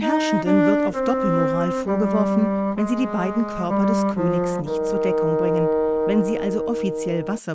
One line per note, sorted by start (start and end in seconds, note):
0.01 0.45 D#4
0.45 0.91 D4
0.93 1.85 C4
1.86 2.75 G3
2.75 3.68 G#3
3.68 4.14 G3
4.15 4.61 F3
4.65 7.38 D#3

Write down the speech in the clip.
Herrschenden wird oft Doppelmoral vorgeworfen, wenn sie die beiden Körper des Königs nicht zur Deckung bringen, wenn sie also offiziell Wasser